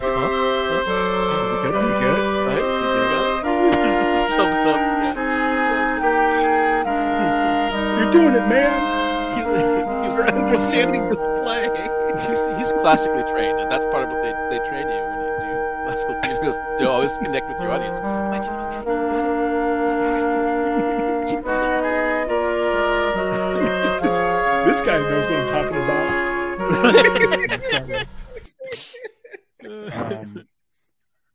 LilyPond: <<
  \new Staff \with { instrumentName = "flute" } { \time 4/4 \tempo 4 = 70 e''4 d''2 dis''4 | f''4 g''4 gis''4 g''4 | f''4 dis''8 f''2~ f''8~ | f''4 g''2.~ |
g''1~ | g''2 f''2~ | f''4 dis''4 d''4 dis''4 | f''4 dis''4 cis''2 | }
  \new Staff \with { instrumentName = "oboe" } { \time 4/4 c''2 b'4 c''4 | ais'2 gis'4 g'8 gis'8 | ais'2 c''4 ais'4~ | ais'1~ |
ais'1~ | ais'1~ | ais'4 fis'8 gis'8 ais'4. c''8 | cis''4 c''4 gis'4 ais'4 | }
  \new Staff \with { instrumentName = "clarinet" } { \time 4/4 g'4 a'4 g'2 | f'4 dis'8 d'8 dis'2 | d'4 dis'2 d'8 c'8 | d'4 dis'2.~ |
dis'1~ | dis'2 d'2~ | d'4 dis'4 f'4 fis'4 | gis'4. fis'8 f'4 fis'4 | }
  \new Staff \with { instrumentName = "bassoon" } { \time 4/4 c'4 fis4 g4 c'4 | d'4 dis'4 c'4 ais4 | gis4 g4 gis4 ais8 gis8 | g8 f8 dis2.~ |
dis1~ | dis8 f8 g8 gis8 ais2~ | ais4 b4 ais8 gis8 fis4 | f8 cis8 gis4 cis4 fis4 | }
>>